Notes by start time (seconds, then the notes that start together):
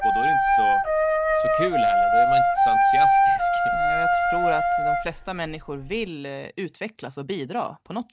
0.00 G5
0.84 D#5
1.70 F5
2.55 G5
3.38 F5